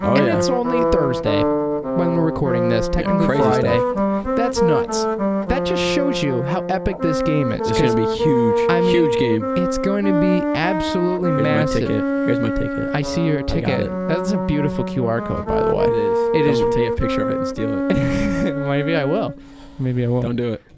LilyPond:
\new Staff \with { instrumentName = "bassoon" } { \time 4/4 \tempo 4 = 99 g8 f8 e4 d4 c4 | f4 g8 a8 b8 g8 c'8 ais8 | a8 g8 f2~ f8 c'8~ | c'8 a4 ais2 c'8~ |
c'8 d'4 dis'4 c'4 cis'8~ | cis'4. cis4 fis4.~ | fis4 gis8 a8 ais2 | c'4 cis'2. | }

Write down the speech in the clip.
Oh, and yeah. it's only Thursday when we're recording this. Technically crazy Friday. stuff. That's nuts. That just shows you how epic this game is. It's 'cause gonna be huge. I mean, huge game. It's going to be absolutely massive. Here's massive. my ticket. Here's my ticket. I see your ticket. it. That's a beautiful QR code, by the way. it is. It Don't is- take a picture of it and steal it. Maybe I will. Maybe I won't. Don't do it.